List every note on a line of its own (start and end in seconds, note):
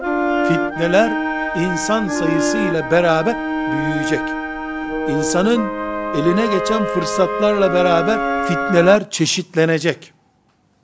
0.00 0.72 D4
0.00 0.70 F4
0.00 5.53 A#4
0.00 0.69 F5
0.69 2.10 D#4
0.69 2.05 D#4
0.69 2.07 G5
2.05 2.74 D4
2.05 2.75 G#5
2.11 2.78 F4
2.75 6.23 D#4
2.75 4.86 D#4
2.75 5.51 G5
4.88 5.52 D#3
5.52 7.59 G#3
5.52 7.59 C5
5.52 7.61 D#5
6.24 8.97 G#4
7.59 8.97 C#4
7.59 8.97 C#5
7.59 8.97 F5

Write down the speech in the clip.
Fitneler insan sayısı ile beraber büyüyecek. İnsanın eline geçen fırsatlarla beraber fitneler çeşitlenecek.